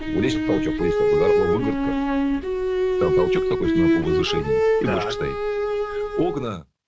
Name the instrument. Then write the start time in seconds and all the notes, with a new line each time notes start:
viola
0.00 D#4
0.79 G#4
1.59 C#4
2.42 F#4
3.63 E4
4.04 F#4
4.26 G#4
4.44 A4
4.85 G#4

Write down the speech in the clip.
Вот здесь вот толчок, вот здесь выгор- выгородка. Там толчок такой на возвышении, и Так. бочка стоит. Окна